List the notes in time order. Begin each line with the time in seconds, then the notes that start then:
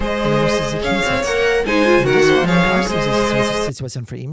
0.00 G#3 G#4 C5 D#5
0.81 C#4 C#5 F5
1.04 C4
1.23 A#3 A#4 F#5
1.65 G#3 D#4 C5 G#5
1.85 F4
2.01 D#3 F#4 A#4 F#5
2.27 C5
2.42 F3 G#4 C#5 F5
2.64 F#3
2.87 G#3 C5 D#5